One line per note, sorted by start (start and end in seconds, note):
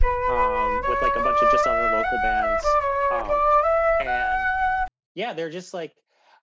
0.01 0.82 B4
0.82 1.23 C#5
1.23 1.63 D5
1.63 2.03 E5
2.03 2.41 F#5
2.41 2.62 E5
2.63 2.80 D5
2.80 3.21 C#5
3.28 3.62 D5
3.62 4.03 E5
4.05 4.86 F#5